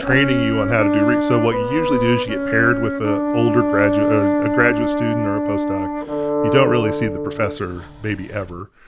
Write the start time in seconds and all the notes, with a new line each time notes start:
0.00 C#4
0.76 D4
1.50 B3
2.26 C#4
3.02 D4
6.06 D3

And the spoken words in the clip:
Training you on how to do re- so. What you usually do is you get paired with a older graduate, a graduate student, or a postdoc. You don't really see the professor maybe ever.